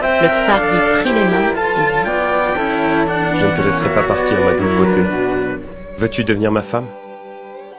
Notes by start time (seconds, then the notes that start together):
0.00 C4 C5 E5 G5
0.28 A#4
0.52 D4 A4 D5 F5
1.04 E4 G4 C5 G5
1.30 A#4
1.53 F4 A4 A5
2.04 B3 D5 G5
2.56 C#4 E4 A4
3.06 D4 F#5
3.31 B4
3.56 A#3 C#4 C#5
3.82 F#4 E5
4.09 B3 D5
4.35 B4
4.58 F#3 E4 A#4 C#5
4.85 D4 B4
5.09 B2 F#4